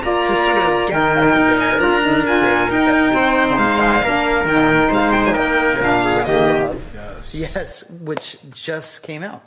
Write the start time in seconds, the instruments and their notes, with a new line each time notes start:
0.00 cello A#3, saxophone F4, trumpet D5, violin A#5
0.90 cello D#3, saxophone D#4, trumpet A#4, violin G5
1.36 cello D#4
1.59 violin G#5
1.78 cello D4, saxophone F4, violin A#5
2.01 saxophone D#4
2.24 saxophone F4, violin G#5
2.68 saxophone D#4, cello D#4, violin G5
3.13 cello C4, trumpet C5
3.57 cello G#3, violin F5
4.02 cello A#3, saxophone D4, trumpet A#4
4.44 cello D#3, saxophone D#4, violin G5
4.88 cello G#3, trumpet C5, violin F5
5.11 violin G5
5.25 violin G#5
5.33 cello A#3, trumpet A#4, violin G5
5.79 cello A#2, saxophone D4, violin F5
6.04 trumpet G#4
6.23 cello D#3, saxophone A#3, trumpet G4, violin D#5